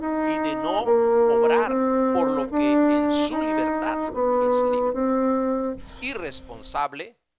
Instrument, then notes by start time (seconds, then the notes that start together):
bassoon
0.00 D#4
0.85 A#3
1.65 C4
2.51 D4
3.30 D#4
4.14 B3
4.93 C4